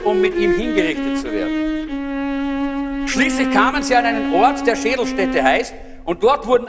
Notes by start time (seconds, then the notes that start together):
0.00 F#4
0.33 F4
0.61 D#4
0.93 C#4
1.24 D#4
1.88 C#4
3.12 C4
3.73 C#4
4.99 C4